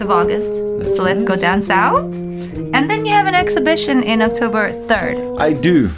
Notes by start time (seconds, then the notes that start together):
0.02 G#3
0.83 G3
1.66 F3
2.52 D#3
3.35 G#3
4.15 A#3
5.01 B3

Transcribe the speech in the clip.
of August. That's so let's go nice. dance out. And then you have an exhibition in October 3rd. I do.